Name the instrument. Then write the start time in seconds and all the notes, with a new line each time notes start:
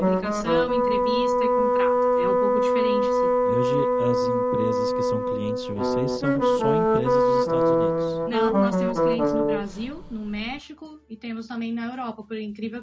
bassoon
0.00 F#3
0.22 G#3
0.44 E3
0.66 B3
5.75 B2
6.21 C#4
6.38 B3
6.58 A3
7.03 B3
7.45 E3
8.31 A3
8.52 G3
8.70 F#3
8.94 E3
9.16 D3